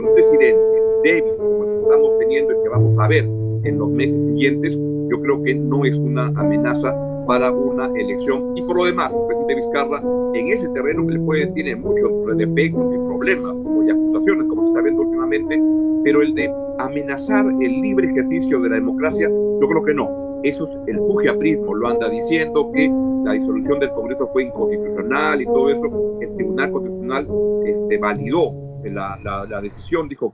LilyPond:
\new Staff \with { instrumentName = "tuba" } { \time 4/4 \tempo 4 = 66 a4. gis8 a4 a,4 | d2. d'8 cis'8 | b2 ais4 b4 | e8 fis8 gis8 e8 b4 dis'4 |
e'4 dis'4 cis'4 c'4~ | c'4 gis4 cis'4 gis4 | ais4 c'4 cis'4 gis4 | ais8 gis8 fis4 gis4 cis4 | }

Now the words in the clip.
un presidente débil como el que estamos teniendo y que vamos a ver en los meses siguientes, yo creo que no es una amenaza para una elección. Y por lo demás, el presidente Vizcarra en ese terreno él puede, tiene muchos defectos y problemas como, y acusaciones, como se está viendo últimamente, pero el de amenazar el libre ejercicio de la democracia, yo creo que no. Eso es el fujiaprismo, lo anda diciendo que la disolución del Congreso fue inconstitucional y todo eso. El Tribunal Constitucional este, validó la, la, decisión, dijo